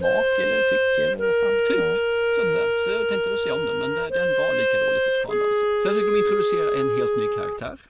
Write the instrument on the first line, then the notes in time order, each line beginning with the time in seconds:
clarinet
0.00 C5
1.18 A#4
4.09 C5
5.27 G#4